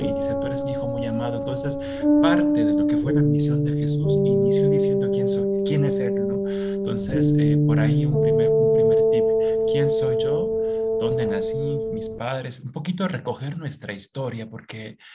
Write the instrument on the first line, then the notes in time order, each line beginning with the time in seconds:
tuba
0.00 C#4
2.00 D4
3.05 D3
4.03 G3
7.10 D3
8.11 A3